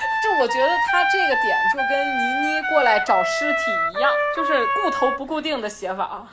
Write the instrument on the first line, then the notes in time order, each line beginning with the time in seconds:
trumpet
0.00 A5
0.48 A#5
0.87 G5
1.30 A5
1.77 G5
2.62 F#5
3.06 E5
3.94 D5
4.35 C#5